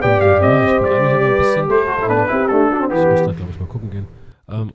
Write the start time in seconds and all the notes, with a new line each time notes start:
0.00 B3 G4 D5 G5
0.20 G3 F5
0.40 C4 D#5
0.61 C5
0.84 G3 D5
1.25 B4
1.66 A3 A4 C5
1.86 F#4
2.01 E4
2.08 B3 D4 B4
2.28 C4 E4 G4
2.47 A3 D4 A4
2.70 D4 F#4
2.80 C4
2.87 E3 B3 G4